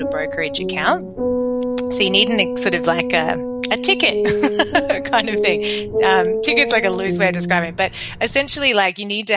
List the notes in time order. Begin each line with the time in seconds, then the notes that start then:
0.00 C#4
0.57 F#3
1.17 B3
4.08 G#3
4.72 C#4
5.28 G#3
5.92 A3
6.46 A#3
7.05 F3